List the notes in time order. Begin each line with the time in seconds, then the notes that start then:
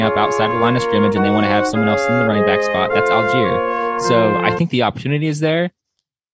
0.00 C#4 F4 G#4 C#5
0.59 A#3 A#4
1.14 D#4 F#4 F#5
1.43 C5
1.71 C#4 G#4 F5
1.78 C#5
2.31 G#3 C5 D#5
2.88 A3 F4 F5
3.43 A#3 C#5
3.76 A#4
4.03 F3 C5
4.33 A4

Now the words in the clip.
up outside of the line of scrimmage, and they want to have someone else in the running back spot. That's Allgeier. So I think the opportunity is there.